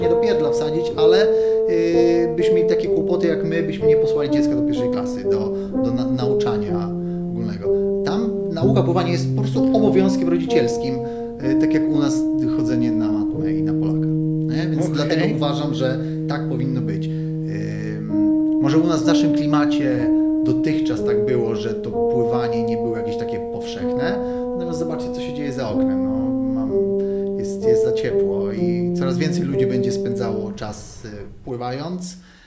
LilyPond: \new Staff \with { instrumentName = "tuba" } { \time 4/4 \tempo 4 = 63 ais4 a4 ais8 a8 g4 | a8 d'8 b8 g8 c'8 gis8 f4 | g4 c4 c'4 ais4 | dis'2 dis2~ |
dis2. dis'4 | d'4 dis'4 gis4 ais4~ | ais4 b2 c'4 | g4 a8 g8 f4 g4 | }